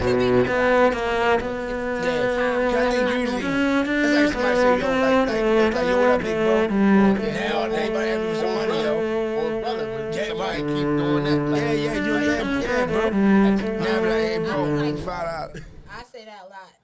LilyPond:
\new Staff \with { instrumentName = "cello" } { \time 4/4 \tempo 4 = 128 b,4 b4 ais4 b4~ | b2.~ b16 cis'8.~ | cis'16 d'4 b4 c'4 a8.~ | a16 b4 a4 g4 a8.~ |
a1~ | a2~ a8 d4.~ | d4. d'4 cis'8 b8 a8 | g4 a2 d4 | }